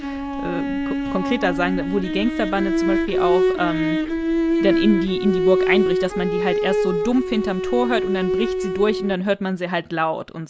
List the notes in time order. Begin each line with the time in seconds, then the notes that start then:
0.00 C#4
2.03 D#4
2.56 E4
3.09 F#4
3.55 D#4
4.08 E4
5.07 F#4
6.09 G#4
7.13 F#4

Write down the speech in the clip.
äh, ko konkreter sagen, wo die Gangsterbande zum Beispiel auch ähm, dann in die, in die Burg einbricht, dass man die halt erst so dumpf hinterm Tor hört und dann bricht sie durch und dann hört man sie halt laut und